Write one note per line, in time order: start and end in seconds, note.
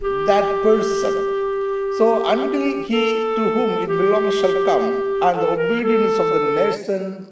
0.01 2.90 G4
2.90 3.87 A4
3.87 5.32 G4
5.34 5.56 A4
5.56 5.81 A#4
5.82 6.77 A4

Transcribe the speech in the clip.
that person. So until he to whom it belongs shall come, and the obedience of the nation,